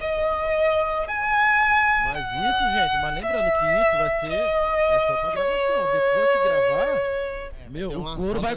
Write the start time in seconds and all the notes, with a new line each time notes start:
0.00 D#5
1.07 G#5
2.14 F#5
3.22 E5
4.29 D#5
5.35 C#5